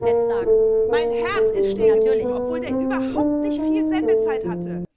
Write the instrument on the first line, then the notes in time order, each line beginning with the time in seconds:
tuba
0.01 A#3
0.44 A3
0.88 A#3
1.34 A3
1.54 G3
1.79 A3
2.21 B3
2.68 C4
3.14 D4
3.58 D#4
4.02 A3
4.43 F3